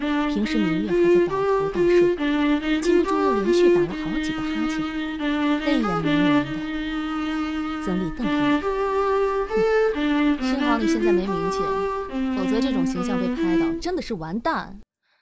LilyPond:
\new Staff \with { instrumentName = "viola" } { \time 4/4 \tempo 4 = 139 d'4 dis'4 f'4 g'4 | f'4 d'4 dis'8 f'8 g'4 | f'4 dis'2. | d'4 dis'8 gis'8 d'4 dis'4~ |
dis'2. d'4 | g'2 a'4 d'4 | c'8 d'8 e'8 f'8 g'2 | c'2 b4 e'4 | }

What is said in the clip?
平时明月还在倒头大睡，禁不住又连续打了好几个哈欠，泪眼朦胧的。曾丽瞪他一眼：“哼，幸好你现在没名气，否则这种形象被拍到，真的是完蛋。”